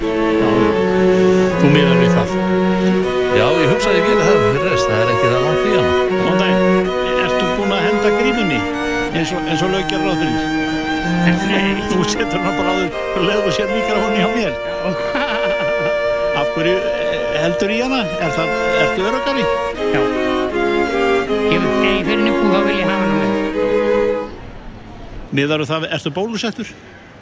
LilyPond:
<<
  \new Staff \with { instrumentName = "violin" } { \time 4/4 \tempo 4 = 79 cis''1 | dis''4 e''4 cis''4 dis''4 | cis''4 dis''4 f''4. fis''8 | g''1 |
f''4 dis''4 f''4 d''4~ | d''2.~ d''8 dis''8 | f''4 cis''4 dis''4 f''4 | dis''4 cis''2 b'4 | }
  \new Staff \with { instrumentName = "violin" } { \time 4/4 a'2 b'4 ais'4 | b'2 cis''4. b'8 | ais'4 b'2 ais'4~ | ais'1~ |
ais'4 c''2 ais'4~ | ais'1 | c''4 ais'4 gis'8 fis'8 f'8 g'8 | gis'8 fis'8 f'4 ais'4 gis'4 | }
  \new Staff \with { instrumentName = "viola" } { \time 4/4 e'4 fis'4 gis'4 fis'4~ | fis'4 gis'4 fis'2~ | fis'2 gis'4 d'4 | dis'1 |
d'4 g'4 f'2~ | f'1~ | f'2 dis'4 gis8 ais8 | c'4 cis'4 dis'2 | }
  \new Staff \with { instrumentName = "cello" } { \time 4/4 a8 gis8 fis4 f4 fis4 | b8 ais8 gis4 ais4 b4 | fis4 b4 gis4 ais4 | dis2~ dis8 f8 g8 gis8 |
ais2 a4 ais4~ | ais1 | a4 ais4 c'4 cis'4 | gis4 ais8 gis8 g4 gis4 | }
>>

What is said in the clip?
Já, já. Þú miðar við það. Já, ég hugsa að ég geri það fyrir rest, það er ekki það langt í hana. Góðan daginn. Ert þú búinn að henda grímunni eins og, og lög gerir á fyrir? Nei. Þú setur hana bara áður og lögur sér mikrofónni hjá mér. Já. Af hverju eh, heldur í hana? Er það, ertu örugari? Já. Ef ég fyrir inn í búð þá vil ég hafa hana með. Miðar það, ertu bólusettur?